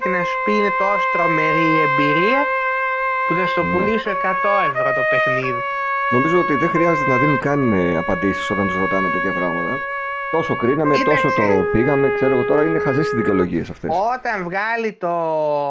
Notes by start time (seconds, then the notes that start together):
0.00 C5
4.05 C#5
4.74 D#5
5.42 C#5
6.74 C5
7.44 C#5
10.84 C5
11.48 G#4